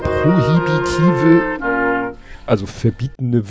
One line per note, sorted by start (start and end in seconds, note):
0.00 0.52 D#3
0.00 0.54 F#4
0.00 0.26 C5
0.00 0.54 D#5
0.26 1.05 A#4
0.52 1.58 F3
0.52 1.35 F4
0.52 1.59 C5
1.06 1.58 A4
1.35 1.57 D#4
1.57 2.13 A#2
1.57 2.10 C#4
1.57 2.12 F4
1.57 2.15 A#4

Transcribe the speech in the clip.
prohibitive, also verbietende